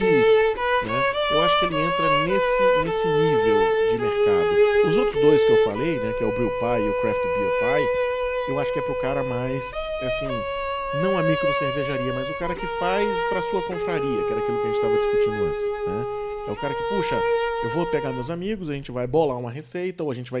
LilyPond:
\new Staff \with { instrumentName = "violin" } { \time 4/4 \tempo 4 = 105 a'4 b'8 cis''8 d''4 cis''4 | b'4 a'2 gis'4~ | gis'4 a'4 b'2~ | b'1~ |
b'4 dis''4 cis''2~ | cis''4.~ cis''16 b'16 ais'2 | gis'1~ | gis'4 ais'2. | }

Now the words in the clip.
Isso. Né? Eu acho que ele entra nesse, nesse nível de mercado. Os outros dois que eu falei, né, que é o Brew Pie e o Craft Beer Pie, eu acho que é para o cara mais, assim, não a micro cervejaria, mas o cara que faz para sua confraria, que era aquilo que a gente estava discutindo antes, né? É o cara que, puxa, eu vou pegar meus amigos, a gente vai bolar uma receita ou a gente vai